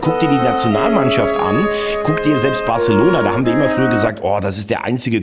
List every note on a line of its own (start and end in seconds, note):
0.00 0.34 B3
0.00 0.70 A4
0.00 1.02 D#5
0.00 0.70 F#5
0.37 0.71 C4
0.70 1.36 C#4
0.70 2.73 G#4
0.70 1.38 E5
1.02 2.04 C#5
1.36 2.73 G#3
1.36 2.71 D#5
2.05 2.73 C5
2.71 3.42 A#3
2.71 3.41 F4
2.71 3.41 A#4
2.71 3.40 C#5
3.41 4.09 C4
3.41 4.09 D#4
3.41 3.76 G#4
3.41 4.09 D#5
3.76 4.09 F#4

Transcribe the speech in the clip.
Guck dir die Nationalmannschaft an, guck dir selbst Barcelona, da haben wir immer früher gesagt, oh, das ist der einzige